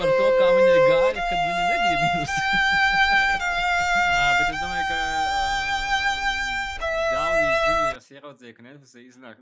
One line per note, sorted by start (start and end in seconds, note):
0.00 1.13 C5
1.15 2.26 F5
2.26 3.39 G5
3.39 4.52 F5
4.52 6.78 G5
6.81 7.94 E5